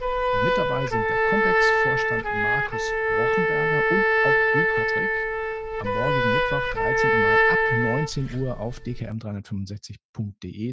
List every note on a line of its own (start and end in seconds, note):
0.00 0.90 B4
0.90 2.23 A4
2.23 2.68 G#4
2.71 5.84 A4
5.84 6.75 B4
6.75 8.10 A4